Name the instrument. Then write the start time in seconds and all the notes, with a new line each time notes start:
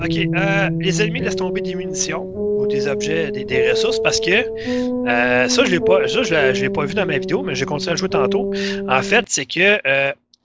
tuba
0.00 E3
1.18 F#3
2.33 G#3
3.50 A3
4.64 B3
5.80 A3
6.37 G3
6.95 F#3
8.10 G3